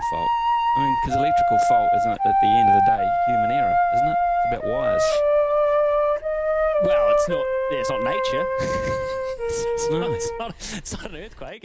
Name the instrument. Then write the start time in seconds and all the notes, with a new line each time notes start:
flute
0.00 A#5
1.09 F5
2.18 G5
2.97 F5
4.59 D#5
5.11 D5
6.21 D#5
6.73 D5
7.28 C5
9.37 A#4